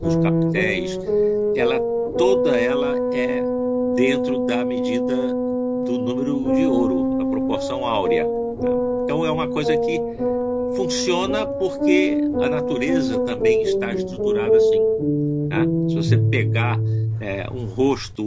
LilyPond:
\new Staff \with { instrumentName = "tuba" } { \time 4/4 \tempo 4 = 112 e4 fis4 gis4 ais4 | b1~ | b1 | c'2 cis'4 ais4 |
b2 ais4 b4~ | b4 cis'4 d'4 b4 | c'8 b8 a8 g8 fis8 gis8 a4 | d4 e4 a,2 | }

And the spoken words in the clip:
dos capitéis, ela toda ela é dentro da medida do número de ouro, da proporção áurea. Né? Então é uma coisa que funciona porque a natureza também está estruturada assim. Né? Se você pegar é, um rosto